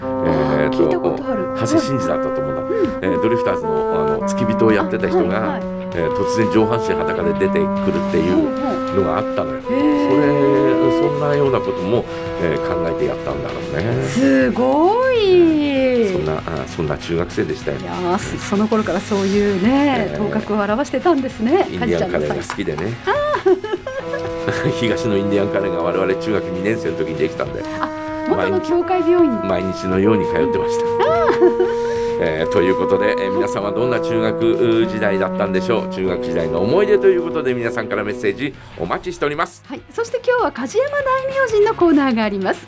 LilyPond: \new Staff \with { instrumentName = "bassoon" } { \time 4/4 \tempo 4 = 50 c4 c'4. b8 a8 g8 | fis4 b8 a8 g4 c'4 | b2 e2 | b1~ |
b1 | e2. dis'4 | e'4 ais2 b4 | e4 fis4 b,2 | }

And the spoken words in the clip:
えーと、と長谷真司だったと思うんだ、はい、えー、ドリフターズのあの付き人をやってた人が、はいはい、えー、突然上半身裸で出てくるっていうのがあったのよ。それそんなようなことも、えー、考えてやったんだろうね。すごい、そんなあそんな中学生でしたよ。いやその頃からそういうね、えー、頭角を表してたんですね。インディアンカレーが好きでね。東のインディアンカレーが我々中学2年生の時にできたんで。あ元の教会病院毎日のように通ってました。えー、ということで、えー、皆さんはどんな中学時代だったんでしょう？中学時代の思い出ということで皆さんからメッセージお待ちしております、はい、そして今日は梶山大明神のコーナーがあります。